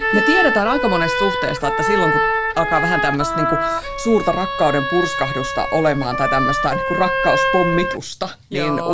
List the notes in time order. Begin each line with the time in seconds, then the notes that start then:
0.00 A4
0.64 B4
1.61 A4
2.54 G#4
3.17 E4
3.83 C#5
6.10 D5
6.70 C5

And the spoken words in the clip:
Me tiedetään aika monesta suhteesta, että silloin kun alkaa vähän tämmöistä niinku suurta rakkauden purskahdusta olemaan tai tämmöistä niinku niin Joo.